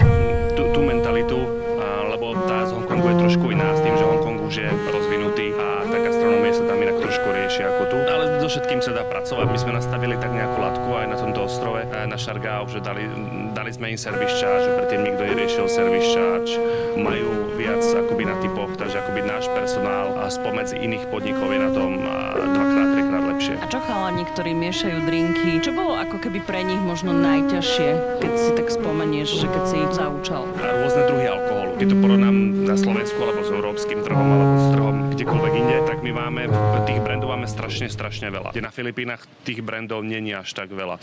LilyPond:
\new Staff \with { instrumentName = "double bass" } { \time 4/4 \tempo 4 = 51 ais2 fis8 f8 dis4 | gis4 ais4 b2 | b,1 | b4 ais4. gis8 ais8 fis8 |
b2 c'4 cis'4 | dis'4 e'4. dis'8 cis'8 b8 | ais8 gis8 fis4 b4 g4 | gis4 cis4 dis4 gis,4 | }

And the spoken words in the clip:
tú, tú mentalitu, lebo tá z Hongkongu je trošku iná s tým, že Hongkong už je rozvinutý a tá gastronomia sa tam inak trošku rieši ako tu. Ale so všetkým sa dá pracovať. My sme nastavili tak nejakú latku aj na tomto ostrove, e, na Šargao, že dali, dali sme im service charge, že predtým nikto neriešil service charge. Majú viac akoby na typoch, takže akoby náš personál spomedzi iných podnikov je na tom dvakrát, trikrát lepšie. A čo chalani, ktorí miešajú drinky, čo bolo ako keby pre nich možno najťažšie, keď si tak spomenieš, že keď si ich zaučal? A rôzne druhy alkoholu. Keď to porovnám na Slovensku alebo s európskym trhom alebo s trhom kdekoľvek inde, tak my máme, tých brandov máme strašne, strašne veľa. Kde na Filipínach tých brandov není až tak veľa.